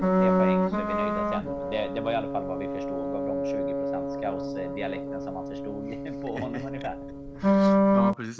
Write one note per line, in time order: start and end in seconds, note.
0.00 0.71 F#3
0.71 1.41 G#3
1.41 7.41 C#3
7.42 8.12 G3